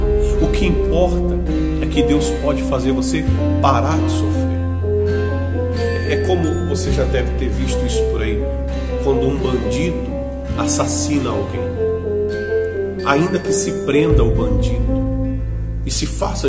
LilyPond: \new Staff \with { instrumentName = "tuba" } { \time 4/4 \tempo 4 = 125 gis4. g8 f4 dis4 | ais4 c'2 d'4 | dis'4 c'4 gis4 cis'8 b8 | ais8 gis8 fis8 f8 fis2 |
b8 a8 gis8 cis'4 b8 ais8 fis8 | b4 cis'4 d'4. cis'8 | b8 a8 gis4 a8 g8 fis4 | g4 a4 b4 c'4 | }